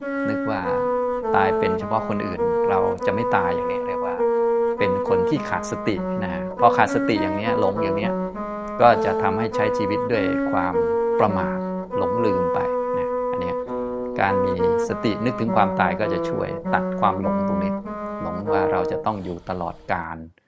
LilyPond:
\new Staff \with { instrumentName = "bassoon" } { \time 4/4 \tempo 4 = 101 cis'4 b4 a4 gis4 | ais4 b2 ais4 | b8 ais8 gis4 fis4 b8 cis'8 | dis'8 b8 e8 fis8 gis4 a4 |
b4 cis'4 ais4 fis4 | b2. b,4 | b8 ais8 gis4 fis4 e4 | fis4 g4 gis4 dis4 | }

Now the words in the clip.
นึกว่าตายเป็นเฉพาะคนอื่น เราจะไม่ตายอย่างนี้เรียกว่าเป็นคนที่ขาดสตินะฮะพอขาดสติอย่างนี้หลงอย่างนี้ก็จะทำให้ใช้ชีวิตด้วยความประมาทหลงลืมไปนะอันนี้การมีสตินึกถึงความตายก็จะช่วยตัดความหลงตรงนี้หลงว่าเราจะต้องอยู่ตลอดกาล